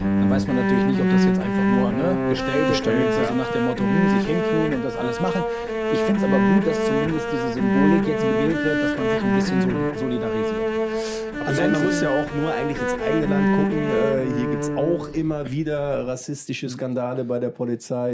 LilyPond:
\new Staff \with { instrumentName = "cello" } { \time 4/4 \tempo 4 = 127 g,4 g4 fis4 g4 | c4 c'4 a4 ais4 | g4 a4 ais2 | a4 g4 a4 ais4 |
g4 a4 d'4 a8 g8 | fis8 d8 a2. | d'2 ais4 b8 a8 | g4 a4 d2 | }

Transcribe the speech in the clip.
Da weiß man natürlich nicht, ob das jetzt einfach nur ne, gestellt, Gestellt, ist, damit sie ja. so nach dem Motto, hm, sich hinknien und das alles machen. Ich find's aber gut, dass zumindest diese Symbolik jetzt gewählt wird, dass man sich ein bisschen soli- solidarisiert. Ich meine, man muss ja auch nur eigentlich ins eigene Land gucken. Äh, hier gibt's auch immer wieder rassistische Skandale bei der Polizei.